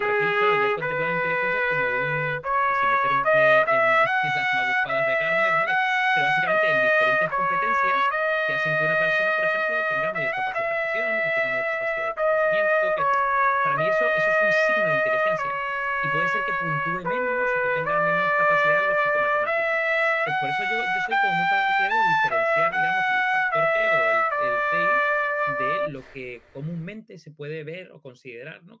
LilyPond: \new Staff \with { instrumentName = "trumpet" } { \time 4/4 \tempo 4 = 74 gis'4 b'2 cis''4 | dis''8 e''8 fis''4 e''4 fis''4 | dis''4 cis''4 dis''2~ | dis''8 e''16 fis''16 e''2 dis''4 |
cis''4 dis''2 cis''4~ | cis''4 b'4 d''2 | e''4 fis''4 g''4 a''8 e''8 | fis''4 e''4 d''2 | }